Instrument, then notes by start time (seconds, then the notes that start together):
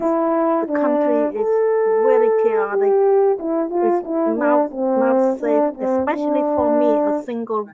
horn
0.00 E4
0.67 D4
1.35 A4
2.70 G4
3.39 E4
3.70 F4
4.04 E4
4.36 D4
4.71 C4
5.40 D4
5.74 C4
6.08 D4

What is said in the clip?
s- the country is very chaotic. It's not not safe, especially for me, a single